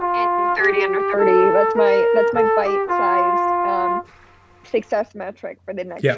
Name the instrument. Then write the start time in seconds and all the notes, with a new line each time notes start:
trombone
0.00 F4
0.59 G4
1.17 A4
1.75 A#4
2.34 A4
2.65 G4
2.88 F4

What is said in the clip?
in 30 under 30. That's my that's my bite sized um, success metric for the next yeah.